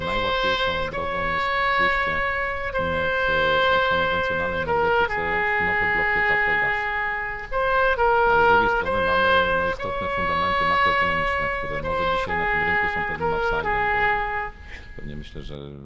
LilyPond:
\new Staff \with { instrumentName = "oboe" } { \time 4/4 \tempo 4 = 132 c''2 cis''2~ | cis''2 c''2~ | c''2~ c''16 ais'4 gis'8.~ | gis'1~ |
gis'8 c''4 ais'2 c''8~ | c''4. cis''2~ cis''8~ | cis''2 c''4 gis'4~ | gis'4 ais'4 gis'2 | }